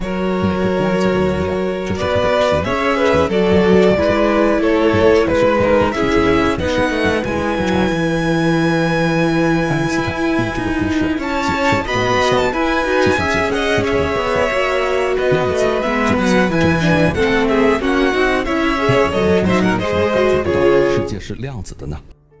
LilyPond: <<
  \new Staff \with { instrumentName = "violin" } { \time 4/4 \tempo 4 = 91 cis''2. d''4 | e''4 d''2 cis''4 | b'4 e''4 fis''4 gis''4~ | gis''1~ |
gis''4 a''4 b''8. a''16 gis''4~ | gis''8 fis''8 e''2 dis''4 | e''8 fis''8 gis''4 fis''8 e''8 fis''4 | e''4 dis''8 e''16 fis''16 dis''4 cis''4 | }
  \new Staff \with { instrumentName = "violin" } { \time 4/4 ais'2. b'4 | cis''8 b'8 a'4 b'4 a'4 | b'8 ais'8 gis'4 b'2~ | b'1~ |
b'4 cis''4 dis''4 b'4 | e''8 dis''8 cis''2 b'4~ | b'2 a'8 gis'8 fis'4 | cis''4. c''16 ais'16 c''4 gis'4 | }
  \new Staff \with { instrumentName = "viola" } { \time 4/4 fis'1 | gis'4 fis'4 e'2~ | e'8 dis'8 e'4 dis'4 e'4~ | e'1~ |
e'2 fis'4 e'8 fis'8 | gis'2 fis'2 | b4 e'8 d'8 c'4 cis'8 dis'8 | e'8 gis'8 a'8 dis'8 gis'8 fis'8 f'4 | }
  \new Staff \with { instrumentName = "cello" } { \time 4/4 fis2. b4 | cis'4 fis4 gis4 a4 | gis4 cis'4 b8 a8 gis8 fis8 | e2. e'4 |
dis'4 cis'4 b4 e'8 dis'8 | cis'4. b8 ais4 b8 a8 | gis8 fis8 e4 a4 ais8 c'8 | cis'4 fis4 gis4 cis4 | }
>>